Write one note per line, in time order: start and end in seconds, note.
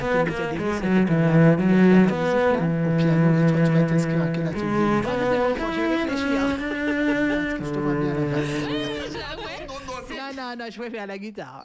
0.00 0.26 B3
0.28 0.54 A#3
0.58 0.81 G#3
0.81 1.07 F#3
1.08 1.58 E3
1.58 2.09 F#3
2.09 2.59 B3
2.59 4.51 E3
4.54 5.03 G#3
5.03 5.54 B3
5.58 6.07 E4
6.07 6.59 C#4
6.59 7.59 D4
7.59 9.13 D3